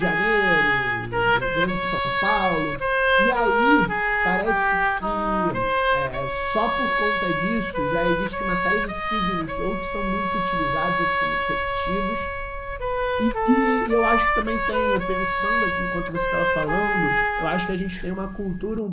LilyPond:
\new Staff \with { instrumentName = "oboe" } { \time 4/4 \tempo 4 = 108 gis'2 ais'8 c''8 cis''4~ | cis''4 c''4 ais'4 gis'4 | g'4 dis'4 c''4 cis''4~ | cis''2 b'4 cis''4 |
dis''4 cis''2.~ | cis''2. b'4 | a'4 d''4 cis''8 b'8 cis''4~ | cis''4 c''4 gis'2 | }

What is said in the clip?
Janeiro, Grande São Paulo, e aí parece que é, só por conta disso já existe uma série de signos, ou que são muito utilizados, ou que são muito repetidos, e, e eu acho que também tem, eu pensando aqui enquanto você estava falando, eu acho que a gente tem uma cultura